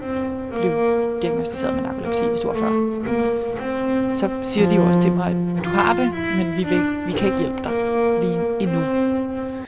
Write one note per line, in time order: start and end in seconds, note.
0.00 0.51 C4
0.51 1.53 A#3
1.53 2.03 C4
2.03 2.54 A#3
2.54 3.05 A3
3.06 3.57 A#3
3.58 4.57 C4
4.57 5.59 F3
5.63 6.12 F4
6.12 6.63 E4
6.63 7.14 D4
7.16 7.66 C4
7.66 8.65 A#3
8.65 9.65 C4